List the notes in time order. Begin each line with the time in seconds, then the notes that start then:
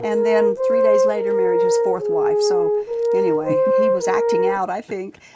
0.00 A#4
0.56 C5
1.13 A#4
1.97 G#4
2.86 A#4
3.43 C5
3.99 A#4